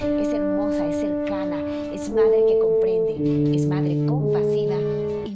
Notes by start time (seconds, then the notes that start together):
0.00 D4
2.11 A3
3.16 D3
4.18 G#3